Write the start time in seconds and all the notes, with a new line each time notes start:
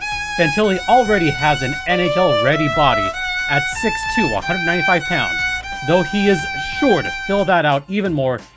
0.00 G#5
0.63 F#5
1.89 D5
2.52 E5
3.13 F#5
3.74 A5
4.41 G5
4.99 F#5
5.63 G5